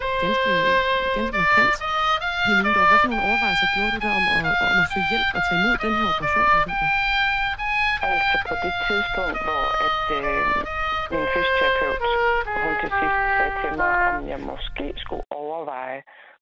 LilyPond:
\new Staff \with { instrumentName = "oboe" } { \time 4/4 \tempo 4 = 135 c''2. d''4 | dis''4 f''4 d''4 g''4~ | g''4 gis''4 f''4 g''4 | f''4 dis''4 d''4 g''4~ |
g''4 gis''4 g''4 f''4~ | f''4 dis''2 d''4 | dis''4 c''2 ais'4 | gis'4 g'2 f'4 | }